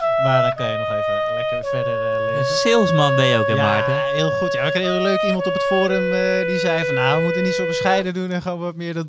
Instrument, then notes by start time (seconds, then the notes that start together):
clarinet
0.00 E5
0.56 D#5
1.62 C#5
4.82 D#5
5.37 C#5
5.88 B4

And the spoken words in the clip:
maar dan kan je nog even lekker verder lezen. Een salesman ben je ook, hè ja, Maarten? Ja, heel goed. Ja, we kregen heel leuk iemand op het forum die zei van nou, we moeten niet zo bescheiden doen en gewoon wat meer het